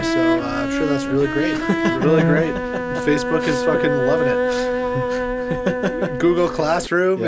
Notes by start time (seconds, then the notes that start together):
0.00 E4
0.39 C#4
1.23 D#4
1.59 E4
2.02 E3
2.41 B3